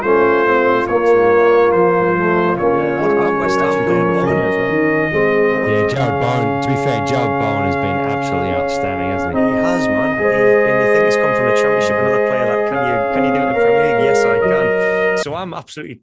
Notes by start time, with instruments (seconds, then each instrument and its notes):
0.00 tuba A3, trombone C#4, horn F4, trumpet C5
0.45 trombone C4
0.87 tuba A#3, trombone A#3, trumpet C#5
1.72 tuba F3, trumpet C5
2.16 trombone A3
2.57 tuba A#3, trombone C#4, trumpet C#5
2.99 tuba G#3
3.42 tuba F#3, horn A#4
3.85 tuba F3
4.26 tuba F#3, trumpet D#5
4.68 tuba D#3
5.11 tuba G#3, trombone C4, horn G#4
5.94 tuba C#3, trombone C#4, trumpet F5
8.50 tuba C#4
9.32 tuba C4, trombone D#4, trumpet D#5
10.18 tuba G#3, trombone G#4, horn C5
12.70 tuba C#4, horn C#5, trumpet F5
13.13 tuba C4
13.54 tuba A#3, trombone A#4
13.95 tuba G#3
14.41 tuba F#3, trumpet D#5